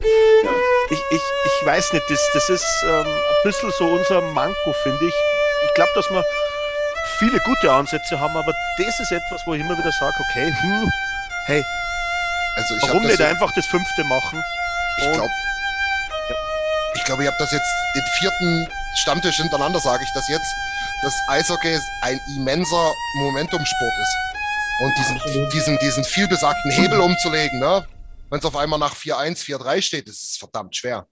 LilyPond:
\new Staff \with { instrumentName = "violin" } { \time 4/4 \tempo 4 = 69 a'8 b'8 cis''4 d''4 e''8 d''8 | cis''4 d''2. | e''4 f''2 g''4~ | g''4 f''2~ f''8 g''8~ |
g''8 f''4 g''4 dis''4 f''8~ | f''4. g''2~ g''8~ | g''2 ais''4 fis''4 | gis''4 dis''4 f''2 | }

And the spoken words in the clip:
Ja. Ich, ich, ich weiß nicht, das, das ist ähm, ein bisschen so unser Manko, finde ich. Ich glaube, dass wir viele gute Ansätze haben, aber das ist etwas, wo ich immer wieder sage, okay, hm, hey, Also ich warum habe nicht ja- einfach das fünfte machen? Ich glaube, Ja. ich glaube, ihr habt das jetzt den vierten Stammtisch hintereinander, sage ich das jetzt, dass Eishockey ein immenser Momentumsport ist. Und diesen, Absolut. diesen, diesen vielbesagten Hebel umzulegen, ne? wenn es auf einmal nach 4-1, 4-3 steht, das ist verdammt schwer.